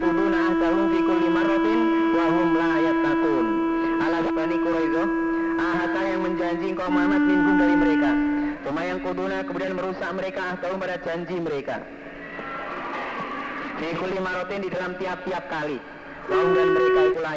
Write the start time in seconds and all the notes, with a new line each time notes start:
0.00 E4
6.87 D4
8.54 C#4
16.28 F#4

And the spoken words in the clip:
kuduna ahdahum fi kulli marratin wa hum la yattaqun. Ala bani Quraidah ahata yang menjanji engkau Muhammad minhum dari mereka. Suma yang kuduna kemudian merusak mereka ahdahum pada janji mereka. Fi kulli marratin di dalam tiap-tiap kali. Wahum dan mereka ikulah